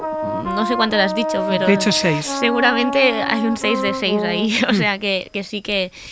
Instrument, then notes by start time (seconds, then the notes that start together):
trombone
0.00 D#4
0.44 F4
0.90 D#4
2.24 C#4
3.59 C4
4.04 G#3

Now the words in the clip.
no sé cuánto le has dicho, pero De hecho, seis. seguramente hay un 6 de 6 ahí. O sea, que, que sí que...